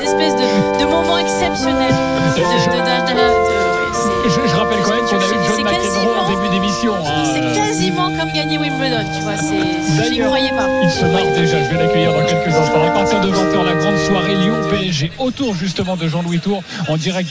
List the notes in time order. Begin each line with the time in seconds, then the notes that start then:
0.00 G3 D4 B4 G5
1.58 C4 E4 C5
2.36 F3 F4 A5
2.75 E4 G5
3.12 A3 F4 F5
3.93 A#3 A#4 D5
7.04 D#3 D#4 G5
9.38 D#4
10.15 C4 C5 G#5
10.94 A#3 G4 G5
11.69 C5 F5
11.75 G#3
12.49 A#3 D4 A#4
13.29 D#3 G4 D#5